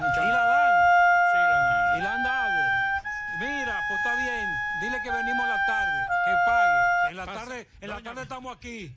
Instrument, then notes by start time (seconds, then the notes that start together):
clarinet
0.00 F5
1.98 G5
3.03 G#5
5.07 G5
6.08 F5